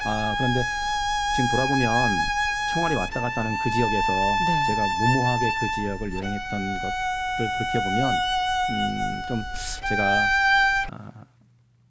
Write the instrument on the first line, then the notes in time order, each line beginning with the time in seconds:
violin
0.00 G#5
3.11 A5
6.23 F#5
9.81 G5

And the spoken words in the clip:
아 그런데 지금 돌아보면 총알이 왔다 갔다 하는 그 지역에서 네. 제가 무모하게 그 지역을 여행했던 것들 돌이켜 보면 음, 좀 제가 아,